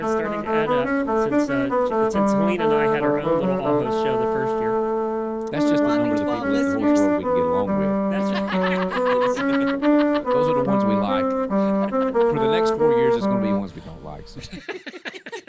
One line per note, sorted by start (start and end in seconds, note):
0.01 0.22 A3
0.23 0.44 G#3
0.44 0.65 A3
0.65 0.83 B3
0.83 1.04 C#4
1.06 1.27 A3
1.30 1.46 D4
1.46 1.68 C#4
1.69 1.89 B3
1.89 2.10 A3
2.12 2.55 G3
2.57 2.99 A3
2.99 3.20 D3
3.22 3.41 E3
3.41 3.62 F#3
3.63 3.83 D3
3.83 5.53 A3
5.54 6.39 D4
6.39 6.80 C#4
6.80 7.22 D4
7.22 7.64 B3
7.66 8.51 G3
8.51 8.92 F#3
8.92 9.35 B3
9.36 9.78 C#4
9.80 10.23 D4
10.23 10.65 B3
10.65 11.06 G3
11.06 11.48 C4
11.49 11.90 G3
11.90 12.11 C4
12.13 12.34 A#3
12.34 12.77 A3
12.78 13.19 A#3
13.19 13.62 G3